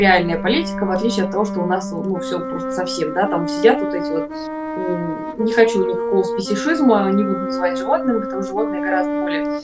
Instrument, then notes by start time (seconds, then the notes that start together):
bassoon
0.00 G3
2.12 C4
3.22 D4
4.29 D#4
5.37 A#3
6.43 C4
8.55 D4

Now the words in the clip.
реальная политика, в отличие от того, что у нас, ну, все просто совсем, да, там сидят вот эти вот не хочу никакого спесишизма, не буду называть животными, потому что животные гораздо более